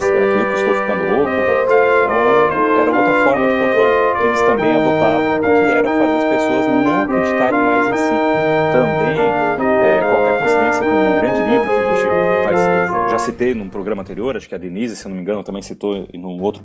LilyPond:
<<
  \new Staff \with { instrumentName = "trumpet" } { \time 4/4 \tempo 4 = 144 d''2. dis''4 | f''4 d''4 c''4 f''4 | dis''2 d''4 g''4~ | g''4 f''4 g''2~ |
g''4 dis''4 f''4 g''4~ | g''2 f''4 dis''4 | f''2 g''4 gis''4~ | gis''4 dis''4 f''4 cis''4 | }
  \new Staff \with { instrumentName = "horn" } { \time 4/4 b'2. c''4~ | c''4 ais'4 a'4 b'4 | c''2 ais'2~ | ais'1~ |
ais'4 c''4 ais'2~ | ais'2~ ais'8 gis'8 g'4 | c''4 ais'2 gis'8 ais'8 | c''2. ais'4 | }
  \new Staff \with { instrumentName = "trombone" } { \time 4/4 g'1 | f'1 | g'4 f'2 dis'4~ | dis'4 ais4 dis'2~ |
dis'8 f'8 g'4 f'4 dis'4~ | dis'2 d'4 dis'4~ | dis'4 d'4 dis'2 | gis'2 a'4 f'4 | }
  \new Staff \with { instrumentName = "tuba" } { \time 4/4 g2. c'8 ais8 | a4 ais4 dis'4 d'4 | c'4 a4 ais4 dis4 | dis'4 d'4 dis'2 |
d'4 c'4 d'4 dis'4 | dis2 ais4 c'8 ais8 | gis4 ais4 dis'8 d'8 c'8 ais8 | gis8 fis8 f8 fis8 f4 ais4 | }
>>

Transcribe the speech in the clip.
Será que eu que estou ficando louco? Então era outra forma de controle que eles também adotavam que era fazer as pessoas não acreditarem mais em si. Também é, qualquer coincidência com um grande livro que a gente vai eu já citei num programa anterior acho que a Denise se não me engano também citou em um outro